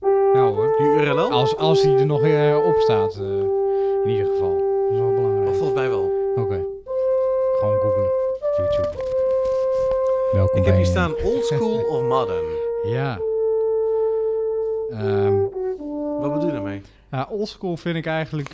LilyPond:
\new Staff \with { instrumentName = "horn" } { \time 4/4 \tempo 4 = 114 g'4 a'4 b'8 a'8 g'4 | a'2 g'2~ | g'1~ | g'4 c''2. |
d''4 c''2.~ | c''4 ais'2.~ | ais'4 a'2.~ | a'8 g'4 fis'8 d'2 | }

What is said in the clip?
Ja hoor. Die URL? Als, als die er nog op staat, in ieder geval. Dat is wel belangrijk. Oh, volgens mij wel. Oké. Gewoon googlen. YouTube. Welkom Ik heb hier staan old school of modern. Ja. Ehm Wat bedoel je daarmee? ja, oldschool vind ik eigenlijk...